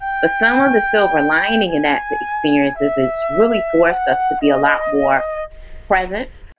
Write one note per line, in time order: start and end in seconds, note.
0.00 1.65 G5
1.65 2.75 G#5
2.75 3.85 E5
3.86 4.40 F#5
4.40 5.50 D#5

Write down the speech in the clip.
But some of the silver lining in that experiences is really forced us to be a lot more present